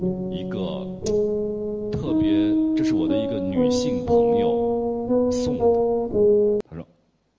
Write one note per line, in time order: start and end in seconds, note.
0.00 1.02 F#3
1.04 2.06 G#3
2.06 3.07 D#4
3.07 3.55 C#4
3.55 4.06 B3
4.07 5.08 A#3
5.08 5.58 B3
5.59 6.10 A#3
6.12 6.61 G#3